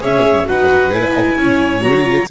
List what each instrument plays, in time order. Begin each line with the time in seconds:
0.00 double bass C#4, viola G#4, violin C#5, clarinet E5
0.45 double bass D#4, viola F#4, violin B4, clarinet F#5
0.92 viola E4, double bass E4, clarinet G#5
1.12 double bass D#4
1.37 double bass C#4, violin C#5
1.80 double bass F#3, viola F#4, clarinet A#5
2.03 viola F4